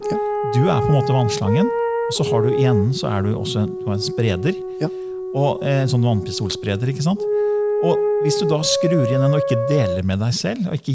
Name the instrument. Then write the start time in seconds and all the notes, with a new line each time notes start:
horn
0.01 G#4
1.43 A#4
2.16 G#4
2.87 F#4
7.15 G#4
8.59 C#5